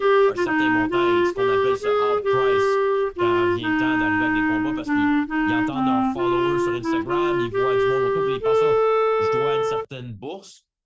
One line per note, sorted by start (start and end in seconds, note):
0.00 0.34 G4
0.34 0.46 F4
0.46 0.88 D#4
0.88 1.33 F4
1.34 1.79 G4
1.80 2.22 G#4
2.22 3.12 G4
3.16 3.60 F4
3.60 4.83 D#4
4.83 5.27 D4
5.27 5.70 D#4
5.70 6.15 C4
6.15 6.81 F4
6.81 7.03 E4
7.05 7.50 F4
7.51 8.40 G4
8.40 9.85 A4